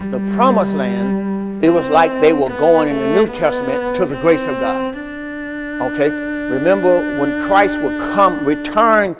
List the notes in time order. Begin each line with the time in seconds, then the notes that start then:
0.00 G3
1.64 C4
2.49 B3
2.87 A3
3.27 B3
4.12 C4
4.93 D4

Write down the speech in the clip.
the promised land, it was like they were going in the New Testament to the grace of God. Okay? Remember, when Christ would come, return